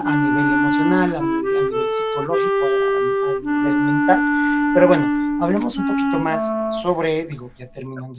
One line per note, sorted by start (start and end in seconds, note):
0.00 1.14 D4
1.16 1.42 E4
1.42 1.70 G4
1.70 2.27 A4
2.29 3.42 G4
3.42 5.70 D4
5.72 6.27 C#4
6.27 6.84 A3